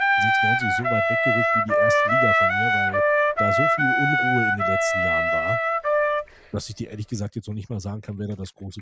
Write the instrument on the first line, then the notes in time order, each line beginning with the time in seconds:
trumpet
0.00 G5
0.60 F#5
0.84 E5
1.69 D5
2.08 E5
2.49 F#5
2.92 D5
3.36 E5
3.77 F#5
4.58 E5
5.84 D5